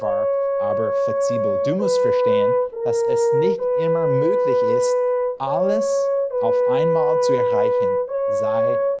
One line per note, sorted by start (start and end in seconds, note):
0.00 1.79 C#5
1.79 2.68 B4
2.72 3.58 A#4
3.58 5.37 B4
5.44 6.30 C#5
6.30 8.08 B4
8.08 8.97 C#5